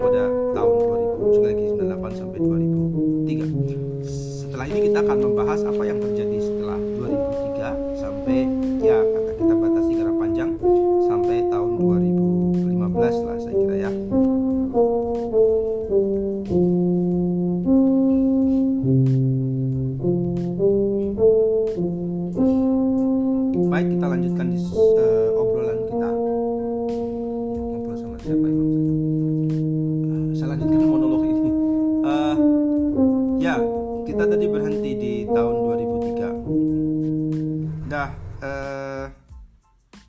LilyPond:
\new Staff \with { instrumentName = "tuba" } { \time 4/4 \tempo 4 = 51 b8 ais8 gis8 fis8 e8 dis8 cis4 | gis2 cis'4 c'8 a8 | e'4 f'4 f4 ais8 g8 | c'8 ais8 a8 g8 f4 c'4 |
c4 f8 g8 a8 f8 c'4 | f4 a4 ais2 | dis2 dis'4. d'8 | c'8 ais8 gis4 ais4 dis4 | }